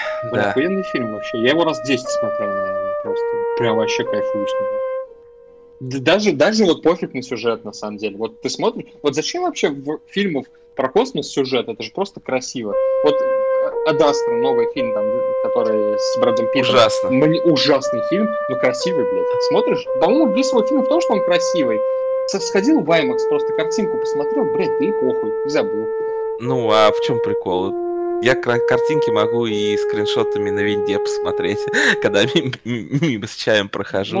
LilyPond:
\new Staff \with { instrumentName = "horn" } { \time 4/4 \tempo 4 = 59 dis''2 d''4 ais'4 | c''4 ais'2.~ | ais'1~ | ais'8 c''4 ais'4 c''4.~ |
c''4. d''4 b'4 c''8~ | c''2 ais'8 a'4.~ | a'2 ais'4 f'4 | ais'4 gis'2. | }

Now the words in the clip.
Да. охуенный фильм вообще. Я его раз 10 смотрел, наверное, просто. Прям вообще кайфую с него. Да Даже, даже вот пофиг на сюжет, на самом деле. Вот ты смотришь... Вот зачем вообще в фильмов про космос сюжет? Это же просто красиво. Вот э, Адастра, новый фильм, там, который с Брэдом Питтом. Ужасно. Мне ужасный фильм, но красивый, блядь. Смотришь? По-моему, весь его фильм в том, что он красивый. Сходил в IMAX, просто картинку посмотрел, блядь, да и похуй, забыл. Ну, а в чем прикол? Я картинки могу и скриншотами на винде посмотреть, когда мимо, мимо с чаем прохожу.